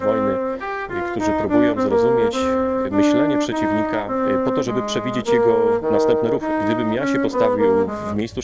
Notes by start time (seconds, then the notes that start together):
0.00 C4
0.60 G4
0.88 F4
1.18 D#4
1.48 D4
1.75 C4
1.89 A#3
2.31 C4
2.90 D4
3.50 D#4
4.07 C4
4.65 G#3
5.25 A#3
5.80 D#3
6.40 D#4
6.98 C#4
7.31 B3
7.57 A#3
7.86 G#3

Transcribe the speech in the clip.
wojny, y, którzy próbują zrozumieć myślenie przeciwnika y, po to, żeby przewidzieć jego następne ruchy. Gdybym ja się postawił w miejscu